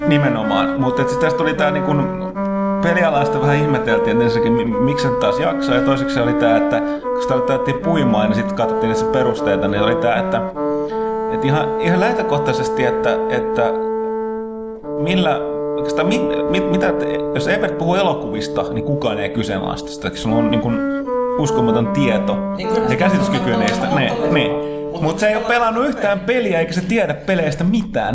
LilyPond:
\new Staff \with { instrumentName = "bassoon" } { \time 4/4 \tempo 4 = 77 d'8 cis'8 b4 fis4 g4 | a4 ais4 b4 cis'4 | d'4 b4 g4 a4 | d8 e8 fis8 d8 a2~ |
a2. d4~ | d1~ | d2 d'8 cis'8 b8 a8 | g4 a8 g8 fis4 d4 | }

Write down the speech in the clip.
Nimenomaan, mutta sitten tästä tuli tämä niin pelialaista vähän ihmeteltiin, että ensinnäkin mi- miksi se nyt taas jaksaa, ja toiseksi se oli tämä, että kun sitä alettiin puimaan, niin sitten katsottiin niitä perusteita, niin oli tämä, että, että ihan, ihan lähtökohtaisesti, että, että millä, oikeastaan mi, mit, mitä, jos Ebert puhuu elokuvista, niin kukaan ei kyseenalaista sitä, koska sulla on niin kuin uskomaton tieto Niin ja käsityskyky on niistä. Ne, ne. Leffa. Mut- Mutta se ei ole mutta- pelannut yhtään peliä, eikä se tiedä peleistä mitään.